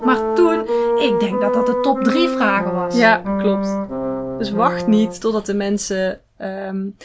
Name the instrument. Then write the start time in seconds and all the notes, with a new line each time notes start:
bassoon
0.00 A3
0.66 A#3
1.29 B3
1.93 C4
2.56 F3
3.24 G3
3.87 C3
4.51 F3